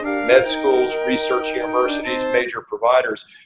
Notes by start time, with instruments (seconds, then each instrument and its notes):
0.00 bassoon D4, horn G4, violin A#4, trumpet F5
0.26 horn F4
0.44 bassoon D#4, horn D#4, trumpet G5
0.84 bassoon D#3
1.64 bassoon D#4
1.84 bassoon D4
2.03 bassoon C4, violin C5, trumpet A5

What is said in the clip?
med schools, research universities, major providers.